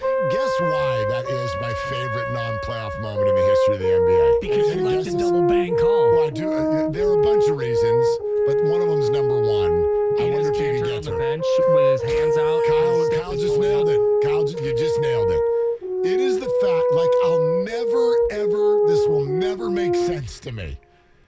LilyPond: \new Staff \with { instrumentName = "horn" } { \time 4/4 \tempo 4 = 95 c''2 cis''2~ | cis''4 c''4 ais'4 gis'8 fis'8 | f'4 ais'4 dis'4 gis'4 | ais'4 gis'2.~ |
gis'4. ais'8 c''4 ais'4~ | ais'4 gis'2 ais'4~ | ais'4 fis'4 b'2 | ais'4 gis'4. fis'8 f'4 | }